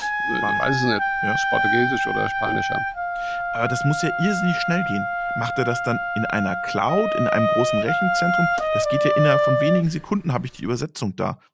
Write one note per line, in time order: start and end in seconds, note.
0.00 0.98 G#5
0.98 2.93 G5
2.93 6.86 F5
6.86 7.84 D#5
7.85 8.59 F5
8.59 8.83 D#5
8.83 9.82 D5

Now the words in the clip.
weiß es nicht, ja. Portugiesisch oder Spanischer. Aber das muss ja irrsinnig schnell gehen. Macht er das dann in einer Cloud, in einem großen Rechenzentrum? Das geht ja innerhalb von wenigen Sekunden, habe ich die Übersetzung da.